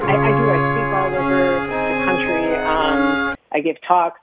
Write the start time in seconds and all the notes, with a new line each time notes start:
0.00 C#3 F4 G#4 C#5
1.12 C#4 F5
1.66 C4 D#4 G#5
1.96 C#4
2.25 D#4
2.49 F#5
2.80 C#4 F5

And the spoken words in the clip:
I, I do. I speak all over the country. Um, I give talks.